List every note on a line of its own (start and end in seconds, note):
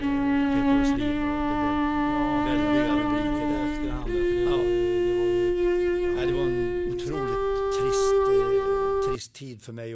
0.00 0.98 C#4
0.98 4.03 D4
4.08 7.12 F4
7.12 9.15 G4